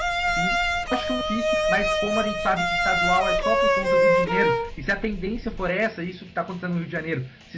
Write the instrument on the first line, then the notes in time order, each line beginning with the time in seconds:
violin
0.00 F5
0.87 D#5
2.56 F5
3.20 D#5
3.42 C#5
3.83 C5
4.26 A#4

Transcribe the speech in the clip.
fim acho difícil, mas como a gente sabe que estadual é só por conta do dinheiro, e se a tendência for essa, isso que está acontecendo no Rio de Janeiro, se